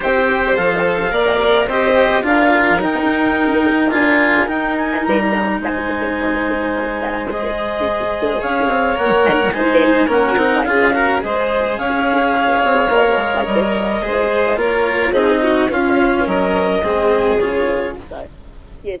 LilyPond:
<<
  \new Staff \with { instrumentName = "clarinet" } { \time 4/4 \tempo 4 = 107 g''4 f''2 dis''4 | f''4 g''2 gis''4 | g''8 gis''8 ais''4 gis''2~ | gis''4 dis''2 f''4 |
fis''4 gis''4 fis''4 f''4 | dis''4 f''2. | dis''2 cis''4 dis''4 | f''4 dis''2 cis''4 | }
  \new Staff \with { instrumentName = "violin" } { \time 4/4 c''2 d''4 c''4 | ais'1~ | ais'2 c''2~ | c''2. cis''4~ |
cis''4 c''4 ais'4 gis'8 ais'8 | c''4 cis''2.~ | cis''4 c''4 ais'4 gis'8 fis'8 | f'4 ais'4 gis'2 | }
  \new Staff \with { instrumentName = "cello" } { \time 4/4 g'4 a'4 ais'4 g'4 | f'4 dis'2 f'4 | dis'1~ | dis'4 gis'2. |
ais'4 dis'4 cis'8 dis'8 f'8 fis'8 | gis'2. ais'4~ | ais'4 gis'4 f'4 dis'4 | cis'2 c'4 f'4 | }
  \new Staff \with { instrumentName = "bassoon" } { \time 4/4 c'4 f4 ais4 c'4 | d'4 dis'2 d'4 | dis'4 g4 gis2~ | gis2. cis'8 c'8 |
ais4 gis4 ais8 c'8 cis'4 | gis4 cis'4. c'8 ais8 gis8 | g4 gis4 ais4 c'4 | cis'4 fis4 gis4 cis4 | }
>>